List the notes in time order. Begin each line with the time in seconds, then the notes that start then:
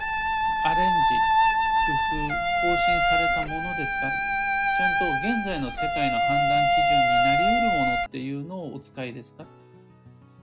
0.00 A5
2.29 F5
3.47 G5
5.76 F5